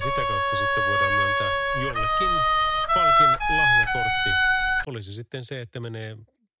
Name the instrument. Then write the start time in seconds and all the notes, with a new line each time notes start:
oboe
0.00 C#5
1.94 D#5
2.88 E5
3.40 G#5
3.86 F#5